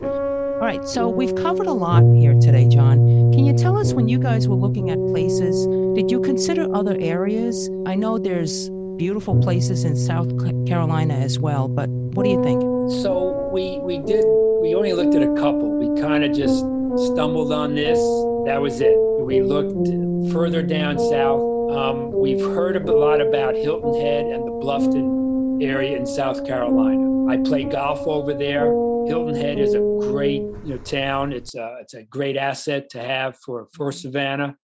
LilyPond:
\new Staff \with { instrumentName = "tuba" } { \time 4/4 \tempo 4 = 63 cis'4 fis4 ais,2 | b,4 fis2.~ | fis4.~ fis16 b,2~ b,16~ | b,8. b4 cis'4 a4 d'16~ |
d'4~ d'16 c'8 b4 ais4 a16~ | a16 g8 f4~ f16 ais4~ ais16 g8. | a4 ais4 c'4 cis'4 | c'4 cis'4 ais4 gis4 | }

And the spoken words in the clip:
Okay. All right. So we've covered a lot here today, John. Can you tell us when you guys were looking at places, did you consider other areas? I know there's beautiful places in South Carolina as well, but what do you think? So we we did we only looked at a couple. We kind of just stumbled on this. That was it. We looked further down south. Um, we've heard a lot about Hilton Head and the Bluffton area in South Carolina. I play golf over there. Hilton Head is a great you know town. It's a it's a great asset to have for for Savannah.